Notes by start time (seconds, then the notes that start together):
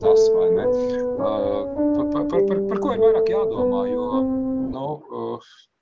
0.02 A3
0.61 B3
1.17 C#4
1.75 D4
2.32 G3
2.96 A3
3.56 B3
4.11 C4